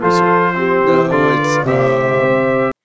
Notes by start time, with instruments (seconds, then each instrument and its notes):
0.00 tuba F3, trombone F4, horn A4, trumpet C5
0.54 trombone C4, horn G4
0.83 tuba E3
1.09 tuba D3, trombone F4, horn A4, trumpet D5
1.39 horn B4
1.64 tuba C3, trombone G4, horn C5, trumpet E5
2.20 tuba C4